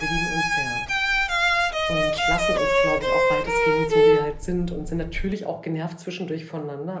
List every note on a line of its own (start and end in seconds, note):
0.00 0.86 G#5
0.88 1.28 G5
1.28 1.71 F5
1.72 2.15 D#5
2.17 2.38 F5
2.38 2.57 D#5
2.57 3.00 C#5
3.01 3.44 C5
3.46 3.89 A#4
3.89 4.32 A4